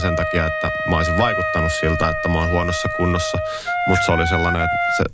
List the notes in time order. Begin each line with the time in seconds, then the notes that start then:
0.00 D#5
3.65 F5
4.10 F#5
4.58 F5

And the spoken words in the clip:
sen takia, että mä olisin vaikuttanut siltä, että mä oon huonossa kunnossa. Mutta se oli sellainen, että se